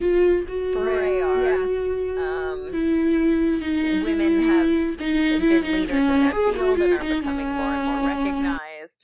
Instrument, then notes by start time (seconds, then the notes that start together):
viola
0.01 F4
0.48 F#4
2.73 E4
3.61 D#4
4.05 E4
5.00 D#4
5.41 E4
5.62 D#4
5.90 C#4
6.32 G#4
6.56 F#4
6.75 F4
7.01 D#4
7.21 C#4